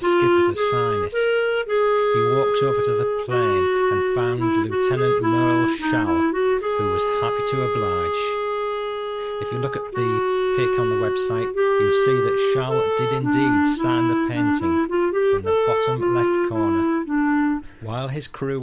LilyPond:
\new Staff \with { instrumentName = "clarinet" } { \time 4/4 \tempo 4 = 109 f'4 gis'4 ais'4 gis'4~ | gis'2 fis'2 | e'8 fis'8 gis'8 e'4 dis'8 e'8 fis'8 | gis'1~ |
gis'2 fis'2~ | fis'4 g'2 a'4 | d'4 e'4 d'8 e'8 f'8 g'8 | a'4 f'4 e'4 d'4 | }